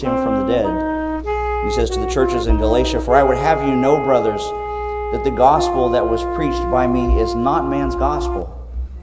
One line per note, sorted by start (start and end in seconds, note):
0.03 0.61 C4
0.61 1.22 D#4
1.23 1.84 G#4
1.85 2.15 F#4
2.15 2.45 F4
2.45 3.06 D#4
3.06 5.50 G#4
5.50 8.41 F4